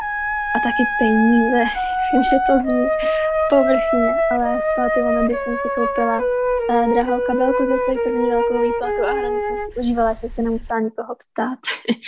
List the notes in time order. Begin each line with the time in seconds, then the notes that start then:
0.00 G#5
1.74 F#5
2.63 D#5
3.49 E5
4.41 D#5
5.31 C#5
6.18 B4
6.59 A#4
7.05 B4
7.94 A#4
8.82 G#4